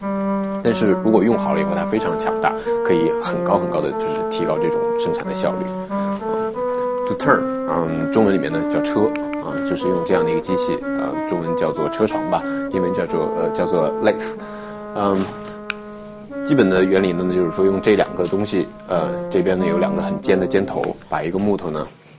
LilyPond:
\new Staff \with { instrumentName = "bassoon" } { \time 4/4 \tempo 4 = 92 g4 fis4 g4 a4 | ais4 f4 a4 ais4 | fis4 g8 a8 b4 c'4 | cis'4 d'4. cis'8 b8 ais8 |
b8 cis'8 dis'8 b8 e'8 dis'8 cis'8 b8 | a2 gis2~ | gis4 cis'4 gis2~ | gis4 f4 g4 c4 | }